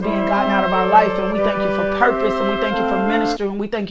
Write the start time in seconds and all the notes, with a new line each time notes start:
0.00 G3 E4 C5 E5
0.33 C4
0.68 F#3 A4 D5
1.35 G3 G4 B4
2.00 C4 C5 E5
2.69 A3 C4 F5
3.04 D4